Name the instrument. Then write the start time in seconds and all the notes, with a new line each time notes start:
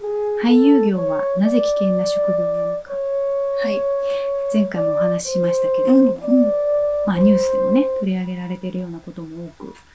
horn
0.00 G#4
0.46 A4
0.95 C#5
1.43 D5
2.87 C#5
4.74 D5
5.24 C5
6.21 D5
7.14 C5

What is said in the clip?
俳優業はなぜ危険な職業なのか。す。はい。前回もお話ししましたけれうんども、まあニュースでもね取り上げられているようなことも多く